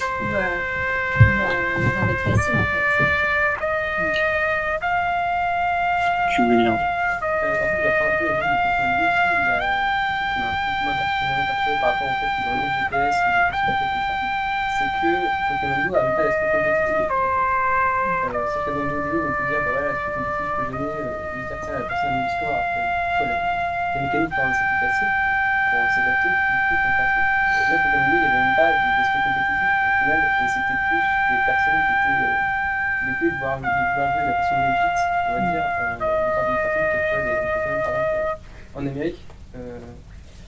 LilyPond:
\new Staff \with { instrumentName = "trumpet" } { \time 4/4 \tempo 4 = 50 c''2 d''4 dis''4 | f''2 dis''4 f''4 | g''2~ g''8. f''8 g''8.~ | g''4~ g''16 dis''4 c''4 d''8.~ |
d''4~ d''16 dis''4 f''4.~ f''16~ | f''16 g''2.~ g''8.~ | g''1 | f''2 dis''2 | }